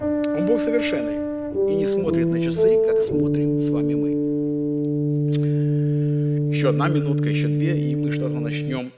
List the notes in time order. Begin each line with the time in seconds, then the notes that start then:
0.00 D4
1.53 G3
2.07 E3
2.55 A3
3.10 D3